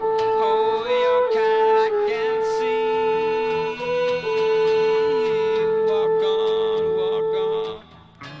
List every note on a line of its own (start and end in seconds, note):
0.00 0.84 A4
0.85 1.27 B4
1.27 1.89 A4
1.89 2.08 G#4
2.08 3.77 A4
3.79 4.21 B4
4.23 7.82 A4